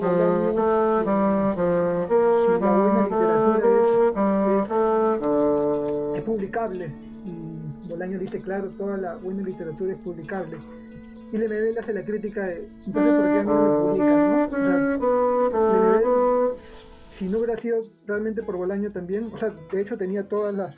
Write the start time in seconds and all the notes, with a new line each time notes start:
0.00 F3
0.55 A3
1.04 G3
1.55 F3
2.08 A#3
2.59 G3
3.09 A3
3.60 A#3
4.14 G3
4.68 A3
5.18 D3
6.21 A3
12.92 D4
13.45 D3
13.96 D4
14.51 C#4
14.99 B3
15.51 A3
16.01 B3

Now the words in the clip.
Bolaño eh, si la buena literatura es, es, es publicable. Y Bolaño dice, claro, toda la buena literatura es publicable. Y Lemebel hace la crítica de, entonces, ¿por qué a mí no me publican, no? O sea, Lemebel si no hubiera sido realmente por Bolaño también, o sea, de hecho tenía todas las,